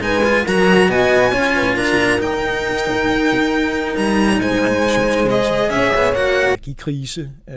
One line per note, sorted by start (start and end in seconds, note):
0.00 0.44 G#3
0.00 0.22 D#4
0.00 0.44 B4
0.00 0.46 G#5
0.24 0.45 F4
0.44 0.88 F#3
0.44 1.31 F#4
0.44 0.88 A#4
0.44 0.90 A#5
0.88 1.32 B3
0.88 1.31 D#5
0.88 1.76 G#5
1.31 1.76 C#4
1.31 2.18 F4
1.31 1.53 C#5
1.55 1.75 B4
1.75 2.18 D4
1.75 4.38 A#4
1.75 2.20 A#5
2.18 3.94 D#4
2.18 5.26 D#4
2.18 3.96 G5
3.96 4.40 G3
3.96 4.40 A#5
4.40 5.69 G#3
4.40 5.70 C5
4.40 5.29 G#5
5.26 6.14 G#4
5.26 5.70 D#5
5.69 5.91 C#4
5.69 6.55 C#5
5.69 6.13 E5
5.95 6.13 B3
6.13 6.55 A#3
6.13 6.55 F#4
6.13 6.55 F#5